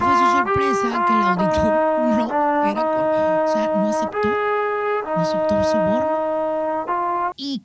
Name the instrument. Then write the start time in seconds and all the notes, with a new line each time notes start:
trombone
0.00 F4
0.46 G4
0.93 F4
1.37 D#4
2.29 D4
2.74 D#4
4.12 G#4
5.04 D#4
6.87 F4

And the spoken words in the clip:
fue su sorpresa? Que el auditor no era, o sea, no aceptó, no aceptó el soborno y